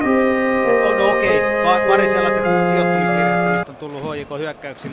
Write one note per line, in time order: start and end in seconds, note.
0.00 0.63 C4
0.00 1.24 G4
0.00 3.04 C5
0.00 2.40 D#5
0.64 1.24 A#3
1.26 1.84 G#3
1.26 3.63 G#4
1.84 2.44 G3
2.44 3.63 F3
2.44 3.63 F5
3.04 3.63 D5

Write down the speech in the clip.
Et, et on no okei, pari sellaista sijoittumisvirhettä, mistä on tullut HJK hyökkäyksiin.